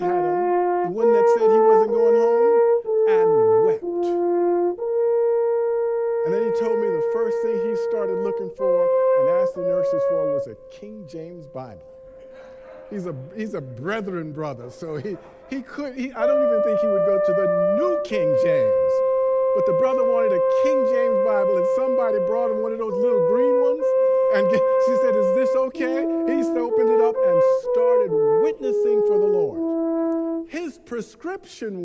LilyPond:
\new Staff \with { instrumentName = "horn" } { \time 4/4 \tempo 4 = 63 f'4 ais'8 a'8 ais'4 a'4 | f'4 ais'2.~ | ais'4 c''4 cis''4 c''4~ | c''1~ |
c''4 d''2 c''4~ | c''1 | b'4 c''2 e'4 | a'8 c''8 b'8 a'8 gis'4 e'4 | }